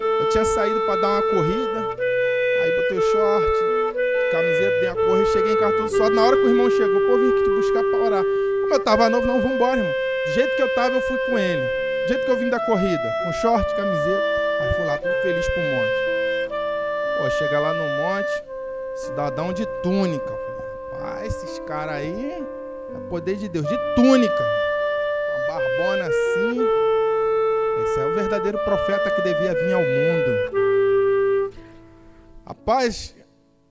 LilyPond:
\new Staff \with { instrumentName = "clarinet" } { \time 4/4 \tempo 4 = 61 a'2 b'4 a'4 | b'4 a'4 g'2~ | g'4 c''2.~ | c''8. e''4 d''4. c''8.~ |
c''8. d''2 c''4~ c''16~ | c''1 | d''2 c''8 ais'8 a'4~ | a'4 d''4 b'4 g'4 | }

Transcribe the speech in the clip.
eu tinha saído para dar uma corrida. Aí botei o short, camiseta, dei a correr, cheguei em casa todo suado. Na hora que o irmão chegou, pô, vim aqui te buscar para orar. Como eu estava novo, não, vamos embora, irmão. Do jeito que eu estava, eu fui com ele. Do jeito que eu vim da corrida, com short, camiseta. Aí fui lá, todo feliz pro monte. Pô, chega lá no monte, cidadão de túnica. Eu falei, rapaz, esses caras aí é poder de Deus, de túnica, com a barbona assim. Esse é o verdadeiro profeta que devia vir ao mundo. Rapaz,